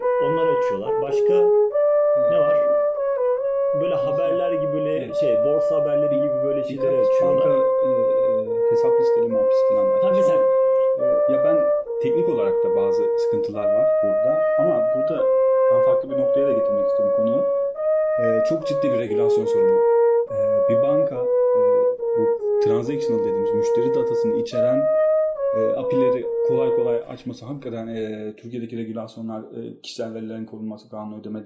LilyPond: \new Staff \with { instrumentName = "horn" } { \time 4/4 \tempo 4 = 71 b'4 a'16 gis'8. d''4. cis''16 b'16 | cis''2 d''2 | c''2 ais'4 c''4~ | c''4 d''4 ais'2 |
dis''2 c''4 cis''4~ | cis''4 dis''4 cis''8 gis'8 ais'4 | cis''4 b'4 ais'8 gis'8 ais'4~ | ais'4 dis''4 cis''8 b'8 ais'4 | }